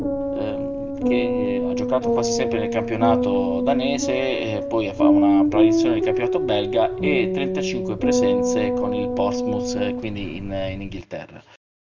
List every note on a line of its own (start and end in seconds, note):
0.00 1.00 C#4
1.01 2.01 B3
2.01 2.99 A#3
2.99 3.98 B3
3.98 4.98 C#4
4.98 5.48 D4
5.54 5.99 E4
5.99 6.99 F#4
6.99 7.99 F#3
8.01 10.01 B3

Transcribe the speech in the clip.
um, che ha giocato quasi sempre nel campionato danese, poi ha una apparizione nel campionato belga e 35 presenze con il Portsmouth, quindi in, in Inghilterra.